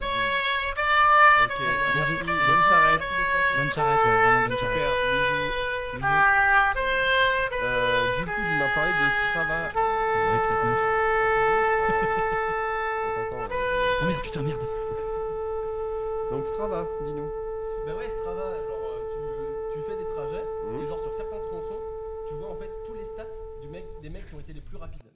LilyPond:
\new Staff \with { instrumentName = "oboe" } { \time 4/4 \tempo 4 = 80 cis''4 d''4 cis''4 d''4 | cis''4 a'4 b'2 | g'4 c''4 b'4 gis'4~ | gis'4 a'2.~ |
a'2 b'4 a'4~ | a'1~ | a'1~ | a'1 | }